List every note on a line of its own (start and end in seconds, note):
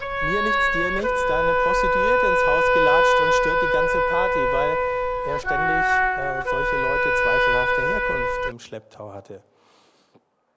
0.00 1.02 C#5
1.02 5.42 B4
5.44 6.45 F#4
6.45 8.52 B4